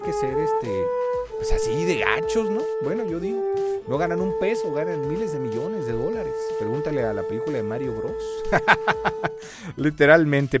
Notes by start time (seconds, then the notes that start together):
0.00 G#4
0.31 A4
0.64 B4
1.30 A4
3.18 G4
3.84 A4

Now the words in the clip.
que ser este, pues así de gachos, ¿no? Bueno, yo digo, no ganan un peso, ganan miles de millones de dólares. Pregúntale a la película de Mario Bros. Literalmente.